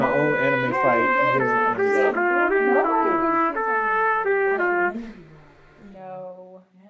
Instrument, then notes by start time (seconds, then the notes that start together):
trumpet
0.00 B4
0.71 C5
1.39 A4
1.77 G4
2.15 F4
2.50 G4
2.83 E4
3.55 A4
4.24 G4
4.58 F4